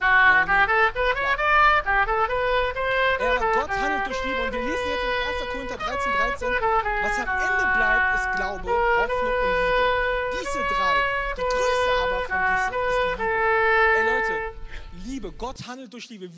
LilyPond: \new Staff \with { instrumentName = "oboe" } { \time 4/4 \tempo 4 = 132 fis'4 g'8 a'8 b'8 cis''8 d''4 | g'8 a'8 b'4 c''4 b'8 a'8 | g'4 c''4 b'2~ | b'8. dis''16 cis''4 b'8 a'8 gis'4 |
fis'2. ais'4 | b'2. cis''4~ | cis''4 b'2 fis'4 | b'4 a'2. | }